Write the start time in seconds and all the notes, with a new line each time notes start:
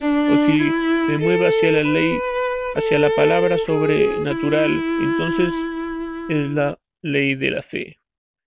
0.00 D4
0.58 E4
1.20 A4
1.83 B4
2.74 A4
3.68 G#4
4.27 E4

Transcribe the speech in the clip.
o si se mueve hacia la ley, hacia la palabra sobrenatural, entonces es la ley de la fe.